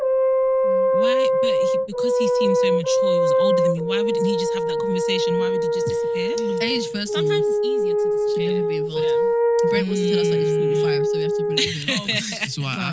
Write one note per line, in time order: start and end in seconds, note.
0.00 1.87 C5
1.92 2.83 B4
2.83 3.76 C5
3.77 7.04 A#4
7.04 8.91 G#4
8.91 9.85 A#4
9.87 11.74 G#4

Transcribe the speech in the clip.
Why? But he, because he seemed so mature, he was older than me. Why wouldn't he just have that conversation? Why would he just disappear? Age first. Sometimes it's easier to disappear. never be for involved. them. Brent wants to tell us that he's Mm. 45, so we have to believe him. Oh, so I Right.